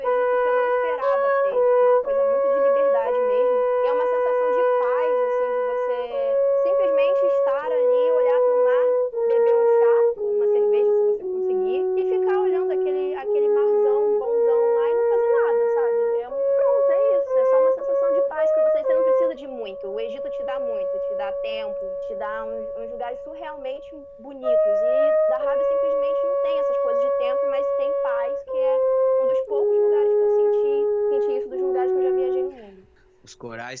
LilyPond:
\new Staff \with { instrumentName = "horn" } { \time 4/4 \tempo 4 = 59 b'4 cis''8 b'8 cis''4 b'4~ | b'2 cis''4. b'8~ | b'4 ais'4 gis'4 fis'4~ | fis'4 gis'4 ais'2 |
cis''4 c''8 cis''8 dis''8 c''8 cis''4~ | cis''1 | dis''4 cis''2. | c''4 gis'2 fis'4 | }